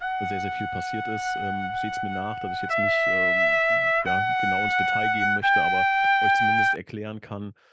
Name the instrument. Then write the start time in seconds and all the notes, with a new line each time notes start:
trumpet
0.00 F#5
2.69 E5
4.05 F#5
5.41 G5